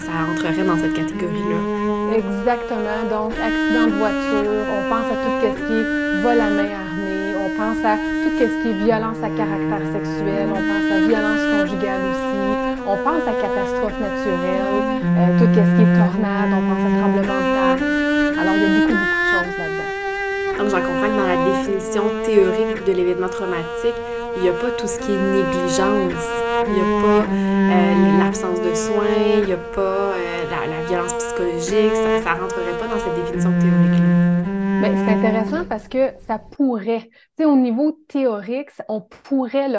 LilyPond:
\new Staff \with { instrumentName = "cello" } { \time 4/4 \tempo 4 = 54 dis'4 gis4 ais4 dis'8 cis'8 | c'4 d'4 dis'2 | dis4. dis'8 d'8 c'4 b8~ | b8 c'4 f4 g4 c'8 |
d'8 dis'8 f'8 g'4 c'4 a8~ | a8 ais2 c'4 ais8 | gis8 g4 a4 ais4.~ | ais8 a8 ais4 f4 g4 | }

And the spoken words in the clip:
Ça entrerait dans cette catégorie-là. Exactement. Donc, accident de voiture, on pense à tout ce qui est vol à main armée, on pense à tout ce qui est violence à caractère sexuel, on mm. pense à violence conjugale aussi, on pense à catastrophe naturelle, mm. euh, tout ce qui est tornade, on pense à tremblement de terre. Alors, il y a beaucoup, beaucoup de choses là-dedans. Donc, j'en comprends que dans la définition théorique de l'événement traumatique, il n'y a pas tout ce qui est négligence il n'y a pas euh, l'absence de soins, il n'y a pas euh, la, violence psychologique. Ça ne rentrerait pas dans cette définition théorique-là. Bien, c'est intéressant parce que ça pourrait, tu sais, au niveau théorique, on pourrait le